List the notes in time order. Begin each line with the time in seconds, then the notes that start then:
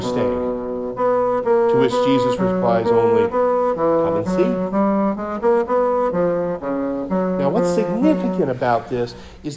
0.00 B2
0.96 B3
1.44 A#3
1.89 B3
2.37 F#3
2.83 A#3
3.30 B3
3.75 E3
4.25 F#3
4.71 G3
5.16 G#3
5.41 A#3
5.66 B3
6.12 F3
6.60 C#3
7.09 F#3
7.53 F3
8.00 F#3